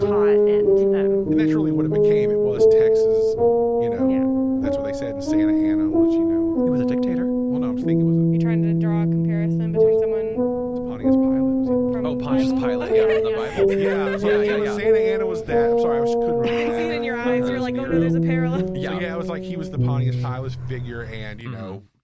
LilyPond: \new Staff \with { instrumentName = "tuba" } { \time 4/4 \tempo 4 = 94 gis4 g4 dis4 gis4 | a4~ a16 ais4 c'4 cis'8.~ | cis'16 dis'4 e'4 b4.~ b16~ | b16 e2. a8.~ |
a16 b4 c'4 b4 c'8 b16~ | b16 a4 g4 gis4 a8.~ | a16 ais2~ ais8. b4 | e4 fis2 b,4 | }